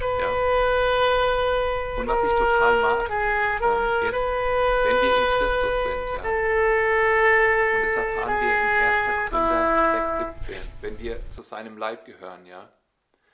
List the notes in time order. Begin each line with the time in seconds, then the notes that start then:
0.00 B4
2.06 A#4
3.09 G#4
3.60 A#4
4.11 B4
6.23 A4
8.26 G#4
9.31 E4